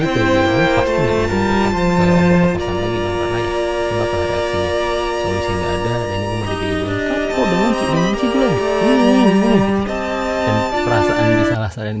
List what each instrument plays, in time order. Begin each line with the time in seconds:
0.00 cello C4, viola E4, violin C5 G5
0.45 cello A#3
0.86 cello A3, viola F4, violin A5
1.27 cello G3, violin A#4
1.72 cello F3, violin C5
2.56 cello A#3, violin D5 A#5
6.44 cello D#4, viola G4, violin D#5
6.86 cello D4
7.29 cello C4, violin A5
7.72 violin A#5
7.96 violin B5
8.13 cello A#3, violin D5 A#5
8.59 cello A3
9.00 cello G3
9.86 cello C4, violin D#5 A5
10.71 cello D4, viola F4, violin D5
11.16 viola E4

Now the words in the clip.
itu gue gue pasti nggak ngomong ke ke bapak kosan lagi dong karena ya tebak lah reaksinya. Solusi nggak ada adanya gue malah dibegi kau kok udah ngunci udah ngunci belum gitu dan perasaan disalah-salahin